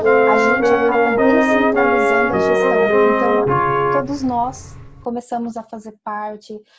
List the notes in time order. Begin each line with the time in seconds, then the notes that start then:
0.00 A3 C4 C5 F5
0.59 A#3 C#4 A#4 F#5
0.91 F5
1.17 C4 D#4 D#5
1.47 G#4
1.73 C#4 F5
2.31 F#3 A#4 D#5
2.60 C4
2.75 A#3
2.86 G#3 C4 G#4
3.46 C#3 F4 C#5